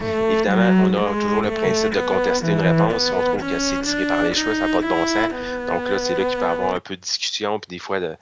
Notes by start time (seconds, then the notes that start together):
0.00 A3
0.47 F#3
0.99 G#3
1.44 A3
1.94 B3
2.42 E3
2.91 B3
3.40 C#4
3.84 D4
4.35 D#4
4.82 E4
5.30 B3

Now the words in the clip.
Évidemment, on a toujours le principe de contester une réponse si on trouve que c'est tiré par les cheveux, ça n'a pas de bon sens. Donc là, c'est là qu'il peut y avoir un peu de discussion, puis des fois,